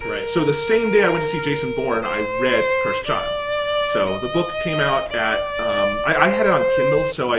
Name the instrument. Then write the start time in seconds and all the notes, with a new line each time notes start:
violin
0.00 A#4
2.02 C5
3.04 D5
4.07 D#5
5.10 D5
6.12 C5